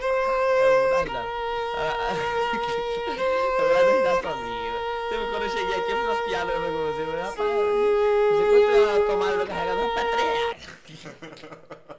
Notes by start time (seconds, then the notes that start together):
0.00 C5
1.07 A#4
3.17 C5
4.23 A#4
7.35 G#4
9.51 A#4